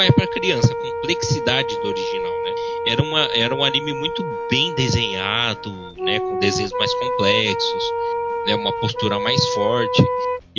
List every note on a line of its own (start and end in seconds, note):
0.00 5.93 A#4
5.94 6.68 F#4
6.70 7.43 B4
7.43 8.91 A#4
8.93 10.39 B4